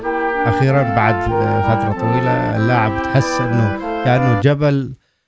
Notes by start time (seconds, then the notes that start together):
0.00 A#3 E4 G4 G5
0.33 D4
0.64 A3 C4 A4 F5
0.98 F4
1.27 A#3 A#4 G5
1.60 G3 E4
1.90 F3 C4 A4 A5
2.25 D4
2.52 C4 E4 G4 G5
3.18 B3 D5
3.47 G3 B4
3.78 A3 C5 F5
4.11 B3 D4 D5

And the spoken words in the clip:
أخيرا بعد فترة طويلة اللاعب تحس إنه كأنه جبل